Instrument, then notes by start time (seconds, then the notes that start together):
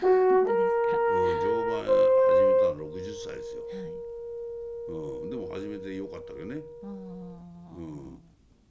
horn
0.02 F#4
0.45 A#4
1.86 C5
2.77 A#4